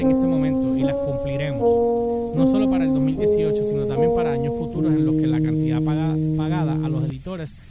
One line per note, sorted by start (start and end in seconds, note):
0.00 0.79 C4
0.80 1.59 C#4
1.59 2.36 A#3
2.36 3.15 C4
3.17 3.94 G#3
3.94 4.73 A#3
4.74 7.10 D#3